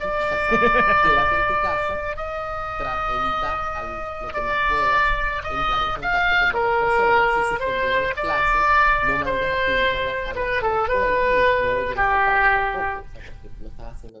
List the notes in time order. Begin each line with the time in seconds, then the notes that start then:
0.00 D5
2.16 D#5
4.33 D5
5.43 D#5
6.01 F5
6.53 A#4
7.59 C5
8.16 D5
9.25 C5
10.35 B4
10.62 A4
10.88 B4
11.96 G4